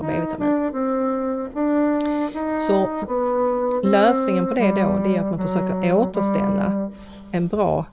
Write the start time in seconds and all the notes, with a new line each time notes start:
0.00 D#4
0.38 D4
0.72 C4
1.54 D4
2.34 D#4
3.07 B3
3.81 C4
4.58 G3
5.37 F#3
6.13 G3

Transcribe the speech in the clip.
av B-vitaminer. Så lösningen på det då, det är att man försöker återställa en bra